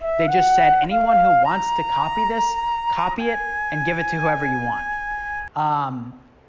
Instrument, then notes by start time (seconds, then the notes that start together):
flute
0.00 E5
0.27 F#5
0.90 F5
1.44 A#5
3.18 G#5